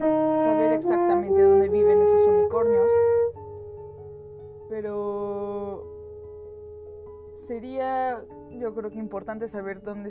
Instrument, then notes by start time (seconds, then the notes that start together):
horn
0.00 D#4
0.83 F4
1.26 G4
1.67 G#4
2.50 A#4
3.34 G#4